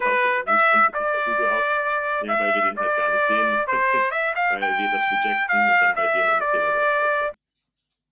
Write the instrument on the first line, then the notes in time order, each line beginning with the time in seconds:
trumpet
0.00 B4
0.46 E5
0.93 D5
2.27 E5
2.76 D5
3.67 C5
4.11 E5
4.35 F5
4.61 G5
5.48 F5
5.95 E5
6.40 D5